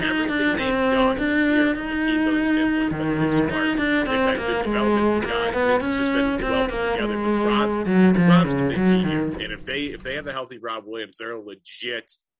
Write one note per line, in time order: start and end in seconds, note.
0.00 0.28 D#4
0.28 0.57 D4
0.58 1.16 C4
1.18 1.75 D4
1.75 2.91 D#4
2.91 3.49 D#3
3.50 3.77 D#4
3.77 4.06 D4
4.06 4.35 C4
4.37 4.64 A#3
4.64 5.22 G#3
5.24 5.53 A#3
5.53 5.80 B3
5.80 6.39 C#4
6.42 6.69 C4
6.69 6.98 A#3
6.98 7.85 G#3
7.85 8.14 F#3
8.17 8.43 F3
8.43 8.72 C#3
8.75 9.03 F#3
9.03 9.32 D#3